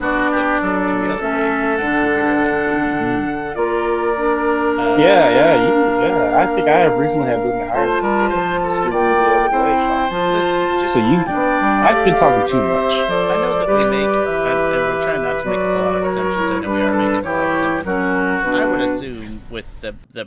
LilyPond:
<<
  \new Staff \with { instrumentName = "flute" } { \time 4/4 \tempo 4 = 101 d''2 e''4 fis''4~ | fis''2 d''2 | f''1~ | f''4 a''2 g''4~ |
g''4 a''2 g''4 | f''4 e''4 d''2 | e''2 d''4 cis''4 | b'4 cis''4 ais'4 b'4 | }
  \new Staff \with { instrumentName = "oboe" } { \time 4/4 fis'8 g'8 a'2.~ | a'2 ais'2~ | ais'1~ | ais'4 c''8 ais'8 c''8 a'8 d''4 |
c''2. d''4~ | d''4 c''2 b'4~ | b'2. ais'4 | b'8 a'8 g'4 fis'2 | }
  \new Staff \with { instrumentName = "clarinet" } { \time 4/4 d'2 cis'4 d'4~ | d'2 f'4 d'4~ | d'1~ | d'4 f'2. |
e'4 f'4. e'8 d'4 | g'2 a'4 g'4~ | g'2 fis'4. e'8 | d'4 e'4 cis'4 d'4 | }
  \new Staff \with { instrumentName = "bassoon" } { \time 4/4 b4 fis4 a4 d4~ | d2 ais2~ | ais1~ | ais4 a8 g8 f4 ais4 |
c'4 f4 f'4 b8 g8 | a8 b8 c'4 f4 g4 | e2 fis2 | g4 e4 fis4 b,4 | }
>>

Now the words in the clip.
then we flipped to the other way between Kuvira and Bumi. Mm. Um, yeah, yeah, you, yeah. I think I originally had Bumi higher than Kuvira, and you steered me the other way, Shawn. Listen, just so you go. I've been well, talking too much. I know that we make, and, and we're trying not to make a whole lot of assumptions. I know we are making a lot of assumptions. I would assume with the the